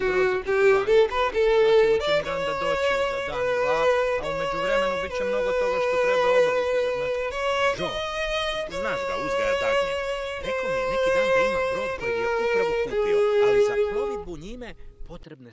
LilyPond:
\new Staff \with { instrumentName = "violin" } { \time 4/4 \tempo 4 = 135 fis'4 g'4 a'8 b'8 a'4~ | a'8 d''8 cis''2~ cis''8 b'8~ | b'4. cis''2 b'8~ | b'1~ |
b'8 cis''4 dis''2 cis''8~ | cis''2.~ cis''8 c''8~ | c''2. ais'4~ | ais'4 gis'2. | }